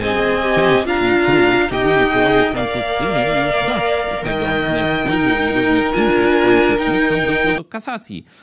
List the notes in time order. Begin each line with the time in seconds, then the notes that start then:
0.00 C4 G#4 D#5 G#5
0.42 G4
0.84 D4 F4 F5 A#5
1.68 D#4 G4 D#5 G5
2.10 G#4
2.54 A#3 A#4 D5 F5
4.22 D#3 D#5 G5
5.05 D#4 A#4
5.93 D4 F4 G#5
6.77 D#4 G5